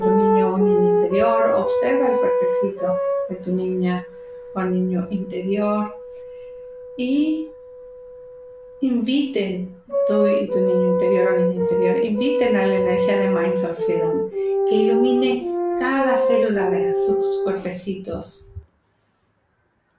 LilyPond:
\new Staff \with { instrumentName = "horn" } { \time 4/4 \tempo 4 = 109 a'4 gis'4 cis''4 b'4~ | b'4 cis''4 b'2~ | b'1~ | b'1~ |
b'2 cis''4 b'4~ | b'4 ais'4 b'2~ | b'4 a'4 g'2 | f'4 c''4 g'2 | }